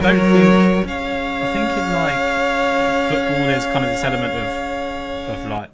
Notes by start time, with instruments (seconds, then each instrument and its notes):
0.00 cello F#3, viola F#4, violin A#4 C#5
0.84 cello C#4, viola G#4, violin C#5 F5